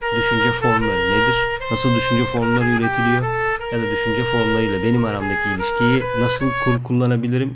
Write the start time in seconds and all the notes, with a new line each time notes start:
0.01 A#4
0.61 A4
0.80 A#4
1.60 C5
2.41 A#4
2.60 G#4
2.81 G4
3.21 A4
3.59 A#4
5.20 G#4
5.58 A#4
5.99 B4
6.39 C#5